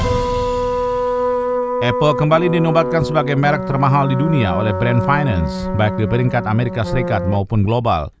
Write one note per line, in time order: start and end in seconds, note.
0.00 2.26 B3
2.27 3.41 B2
3.41 6.81 F#3
6.82 7.38 F3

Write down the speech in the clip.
Apple kembali dinobatkan sebagai merek termahal di dunia oleh Brand Finance, baik di peringkat Amerika Serikat maupun global.